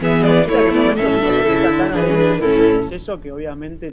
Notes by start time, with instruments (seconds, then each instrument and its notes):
0.00 cello E3, viola B3, violin G#4 E5
0.23 violin D5
0.48 viola A3, cello A3, violin E4 C#5
0.71 viola B3, violin D5
0.95 cello A2, viola C#4, violin A4 E5
1.20 cello B2, viola D4
1.45 cello C#3, viola E4
1.68 cello D3
1.92 cello E3, viola D4, violin G#4 B4
2.06 viola C#4
2.17 viola D4
2.39 cello A2, viola C#4, violin E4 A4